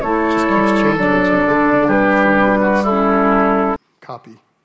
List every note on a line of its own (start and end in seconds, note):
0.00 0.48 A3
0.00 0.96 E4
0.00 1.87 A4
0.00 0.94 C#5
0.48 0.95 G3
0.96 1.44 F#3
0.96 2.83 D4
0.96 1.89 D5
1.46 1.88 D3
1.87 3.75 G3
1.87 2.57 G4
1.87 2.83 B4
2.61 2.83 F#4
2.83 3.76 E4
2.83 3.76 A4
2.89 3.76 C#4